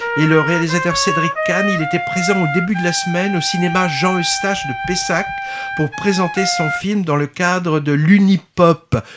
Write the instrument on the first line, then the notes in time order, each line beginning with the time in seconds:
trumpet
0.00 A#4
0.68 C5
0.88 C#5
1.35 D#5
1.79 F5
2.73 G5
5.91 G#5
6.35 F5